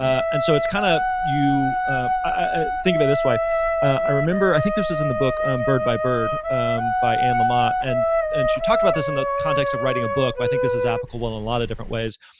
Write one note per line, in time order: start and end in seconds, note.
0.00 0.71 E5
0.73 2.84 F#5
2.84 4.27 E5
4.29 6.43 D#5
6.43 6.77 E5
6.77 7.84 F#5
7.86 8.21 E5
8.21 8.57 D#5
8.58 8.93 E5
8.93 10.35 C#5
10.35 11.06 B4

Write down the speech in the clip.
Uh, and so it's kind of you. Uh, I, I think of it this way. Uh, I remember. I think this is in the book um, "Bird by Bird" um, by Anne Lamott, and and she talked about this in the context of writing a book. But I think this is applicable in a lot of different ways.